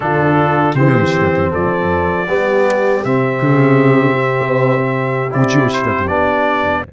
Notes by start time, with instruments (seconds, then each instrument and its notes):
0.00 tuba D3, trombone D4, horn F4, trumpet A4
0.74 tuba E3, trombone C4, horn G4, trumpet C5
1.50 tuba F3, horn A4, trumpet D5
2.27 tuba G3, trombone B3, horn G4
3.04 tuba C3, trombone C4, trumpet E5
5.29 tuba C4, trombone E4, trumpet D5
5.73 trumpet C5
6.07 tuba B3, trombone D4, trumpet D5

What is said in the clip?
어, 김명희 씨라든가, 예. 그, 어, 고지호 씨라든가, 예.